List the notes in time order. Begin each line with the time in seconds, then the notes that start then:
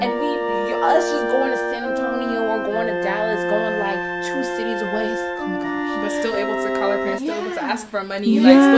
0.00 A#3 F4 D5 A#5
0.93 G5
1.81 C4 E4 C5
2.68 F3 F4 A5
4.47 F4
5.38 D4 D5
5.62 A#5
6.29 C4 G4 E5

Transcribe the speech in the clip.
And we, you, us just going to San Antonio or going to Dallas, going like two cities away. It's like, oh my gosh. But still able to call our parents, still able to ask for money, like still